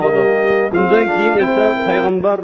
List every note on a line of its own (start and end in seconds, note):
0.00 0.71 G3
0.00 0.70 A#3
0.00 0.71 G4
0.00 0.70 D#5
0.71 1.39 G#3
0.71 1.06 C4
0.71 1.39 F4
0.71 1.39 F5
1.06 1.39 D4
1.39 2.08 C4
1.39 2.09 E4
1.39 1.74 C5
1.39 2.09 G5
1.75 2.09 A#4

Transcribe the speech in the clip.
odob. Undan keyin esa payg'ambar